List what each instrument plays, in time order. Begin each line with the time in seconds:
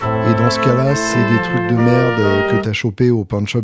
0.00 double bass A2, horn C4, oboe E4, trumpet A4
0.44 double bass A3
0.85 horn E4, oboe A4, trumpet C5
1.12 double bass G3
1.34 double bass F3, horn F4
1.76 double bass A#3, oboe A#4, trumpet D5
2.19 double bass A3, horn G4, trumpet D#5
2.43 double bass G3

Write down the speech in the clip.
et dans ce cas-là, c'est des trucs de merde que t'as chopé au pawn shop